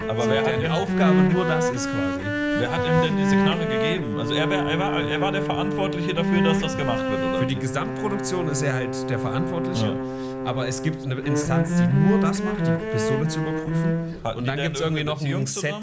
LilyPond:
\new Staff \with { instrumentName = "cello" } { \time 4/4 \tempo 4 = 136 a4. ais8 fis4 b4 | cis'4 d'4 b4 g4 | a4 d2.~ | d2 g4 c'4~ |
c'4 c2.~ | c1~ | c4. d8 e8 f8 g4 | gis8 e8 a4 dis4 e4 | }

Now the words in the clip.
Aber wer hat deren denn- Aufgabe nur das ist quasi. Wer hat ihm denn diese Knarre gegeben? Also er, wär, er, war, er war der Verantwortliche dafür, dass das gemacht wird, oder? Für die? Gesamtproduktion ist er halt der Verantwortliche. Ja. Aber es gibt eine Instanz, die nur das macht, die Pistole zu überprüfen. Hatten und dann gibt es irgendwie noch ein Set?